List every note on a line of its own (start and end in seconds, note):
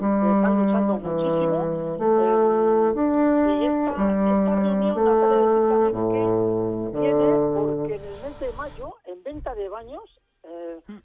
0.00 0.98 G3
1.03 1.98 E3
1.98 2.94 A3
2.94 3.92 D4
3.96 4.94 G3
4.94 5.91 A3
5.91 6.89 A2
6.92 7.90 D3